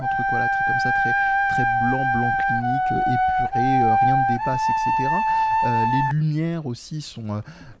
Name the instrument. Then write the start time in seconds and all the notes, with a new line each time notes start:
flute
0.00 G5
2.60 F#5
3.50 G5
4.37 A5